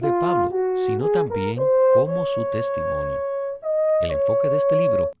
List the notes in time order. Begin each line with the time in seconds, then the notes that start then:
0.01 F4
0.50 F#4
1.00 G#4
1.30 A#4
1.57 C5
2.06 C#5
3.62 D#5
4.08 C#5